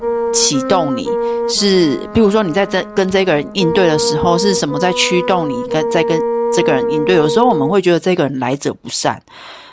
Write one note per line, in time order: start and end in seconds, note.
0.00 0.50 A#3
0.50 1.02 C4
1.03 1.54 A#3
1.54 3.57 G#3
3.57 4.61 A#3
4.66 5.68 B3
5.68 7.74 A#3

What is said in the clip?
启动你？是比如说你在这跟这个人应对的时候，是什么在驱动你跟在跟这个人应对？有时候我们会觉得这个人来者不善，